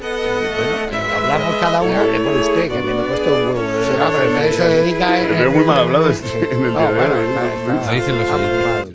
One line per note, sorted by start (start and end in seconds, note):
0.00 0.44 B3
0.00 0.89 A4
0.00 0.90 D#5
0.00 0.90 F#5
0.45 0.88 A3
0.88 1.76 G#3
0.88 1.80 B4
0.88 1.79 E5
0.88 1.35 E5
1.35 1.79 D#5
1.79 2.67 A3
1.79 2.68 E4
1.79 2.23 A4
1.79 2.68 C#5
2.23 2.67 G#4
2.67 3.55 B3
2.67 3.56 D4
2.67 3.12 F#4
2.67 3.54 D5
3.12 3.55 G#4
3.54 3.99 C#4
3.54 7.95 E4
3.54 4.87 A4
3.54 4.42 C#5
3.99 4.43 D4
4.44 5.31 E4
4.44 6.20 B4
4.87 6.20 G#4
5.31 6.19 E3
6.19 8.84 A3
6.19 7.97 A4
6.19 7.96 C5
7.95 8.83 F4
7.95 8.84 C5
7.95 8.84 F5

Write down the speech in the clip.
y bueno, y hablamos pero- cada oye, uno. Hablé por usted, que a mí me cuesta un huevo. eh, Sí, hombre, hacerme- usted se dedica en- veo muy mal hablado este- Sí. en el No, día de bueno, hoy. está- ¿eh? está- Lo dicen los oyentes, mal.